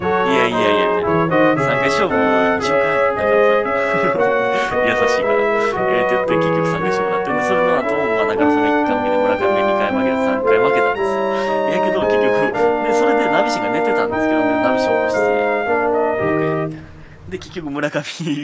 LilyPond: <<
  \new Staff \with { instrumentName = "trumpet" } { \time 4/4 \tempo 4 = 115 cis''4 c''4 cis''8 dis''8 e''4 | fis''4 e''4 dis''4 e''4 | fis''4 dis''4 e''4 dis''4 | cis''2 d''4 e''4 |
fis''4 g''2. | f''4 ais''2 gis''4 | f''2. g''4~ | g''4 f''4. dis''4. | }
  \new Staff \with { instrumentName = "horn" } { \time 4/4 a'4 gis'4. c''8 cis''4 | dis''4 cis''4 c''4 cis''4~ | cis''4 b'4. ais'8 b'4~ | b'4 ais'4 b'4 a'4~ |
a'4 b'4 d''4 c''4~ | c''4 cis''2 c''4 | ais'1 | c''2 ais'2 | }
  \new Staff \with { instrumentName = "trombone" } { \time 4/4 fis'8 e'8 dis'4 e'8 fis'8 gis'4 | a'4 gis'2. | fis'2 e'4 fis'4 | gis'4 fis'2 e'4 |
d'2 f'4 e'4 | f'4 e'4 dis'2 | d'2. dis'4~ | dis'2 d'4 g'4 | }
  \new Staff \with { instrumentName = "tuba" } { \time 4/4 fis2 e8 dis8 cis8 cis'8 | c'4 cis'4 gis4 cis'4 | ais4 b8 ais8 gis4 fis4 | e4 fis4 b4 cis'4 |
d'4 b4 g4 c'4 | a4 g2 gis4 | ais2. dis'8 d'8 | c'8 ais8 gis4 ais4 dis4 | }
>>